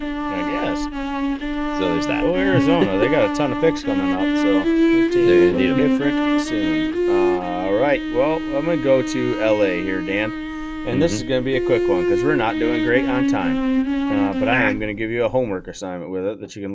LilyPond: \new Staff \with { instrumentName = "viola" } { \time 4/4 \tempo 4 = 130 d'2 cis'4 d'4~ | d'4 cis'4 d'2~ | d'16 cis'8. d'4 e'4 f'4 | c'4 d'4 dis'4 f'4 |
dis'1~ | dis'1~ | dis'4 f'2 dis'4 | cis'4 c'4 cis'4 c'4 | }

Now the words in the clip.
I guess. so there's that. Oh, Arizona, they got a ton of picks coming up, so their team They're will look need different soon. Uh, all right, well, I'm gonna go to LA here, Dan, and this Mhm. is gonna be a quick one because we're not doing great on time. Uh, but I am gonna give you a homework assignment with it that you can